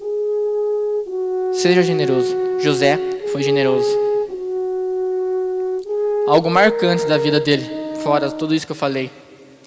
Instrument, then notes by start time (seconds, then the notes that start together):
horn
0.00 G#4
1.06 F#4
3.20 G#4
4.29 F#4
5.85 G#4
6.42 A#4
7.50 D#4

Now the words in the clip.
Seja generoso. José foi generoso. Algo marcante da vida dele, fora tudo isso que eu falei,